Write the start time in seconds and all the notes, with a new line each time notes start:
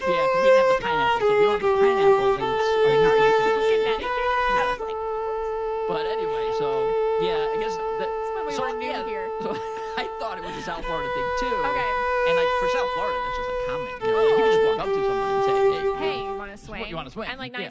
0.00 C5
0.81 A#4
1.20 G#4
1.61 G4
2.40 A4
4.01 B4
4.78 A4
10.82 B4
13.99 A4
14.84 G4